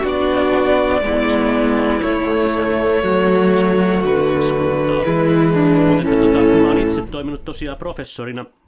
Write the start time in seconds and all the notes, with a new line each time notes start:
0.00 B3 D4 F#4
0.06 D5
1.01 G#3 B3 E4
2.01 A3 C#5
3.02 F#3 F#4
4.03 D3 B4
5.03 E3 G#3 E4
5.53 D4
6.02 A2 E3 C#4 A4